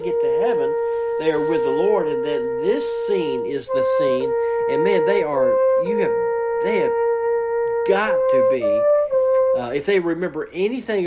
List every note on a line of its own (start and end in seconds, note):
0.00 3.67 A#4
3.67 4.20 C5
4.20 5.29 A#4
5.32 5.85 C5
5.85 8.03 A#4
8.05 8.59 C5
8.60 9.10 D5
9.10 9.64 C5